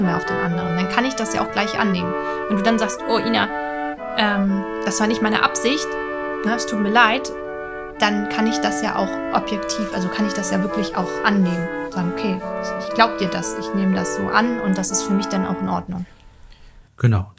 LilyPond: <<
  \new Staff \with { instrumentName = "flute" } { \time 4/4 \tempo 4 = 121 fis''2 e''2 | d''2 e''4 fis''4 | e''8 d''8 cis''4. d''4.~ | d''1 |
fis''2 e''4 d''4 | cis''4 d''4 b'2 | a'4 d''2 cis''4 | b'2 a'2 | }
  \new Staff \with { instrumentName = "oboe" } { \time 4/4 a'4 d''2 cis''4 | a'4 b'4 a'2 | b'4 a'2.~ | a'2. fis'4 |
a'2. b'4 | a'4. gis'8 a'4 gis'4 | e'4 a'4 b'4. a'8~ | a'4 gis'4 e'2 | }
  \new Staff \with { instrumentName = "clarinet" } { \time 4/4 fis'8 g'8 a'4. e'8 a'8 g'8 | fis'2 e'4 d'4 | b4 e'2 fis'4~ | fis'1 |
d'2 e'2~ | e'4 d'8 e'8 fis'4 e'8 d'8 | cis'4 a4 e'2 | fis'4 e'8 d'8 cis'2 | }
  \new Staff \with { instrumentName = "bassoon" } { \time 4/4 d8 e8 fis8 g8 a2 | d4 b4 cis'4 d'4 | gis4 a4 a,4 d4~ | d1~ |
d4 d'4 cis'4 gis4 | a8 cis'8 fis8 e8 d4 e4 | a,4 fis4 gis4 a4 | d4 e4 a,2 | }
>>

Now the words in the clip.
mehr auf den anderen. Dann kann ich das ja auch gleich annehmen. Wenn du dann sagst, oh Ina, ähm, das war nicht meine Absicht, ne, es tut mir leid, dann kann ich das ja auch objektiv, also kann ich das ja wirklich auch annehmen. Sagen, okay, ich glaube dir das, ich nehme das so an und das ist für mich dann auch in Ordnung. Genau.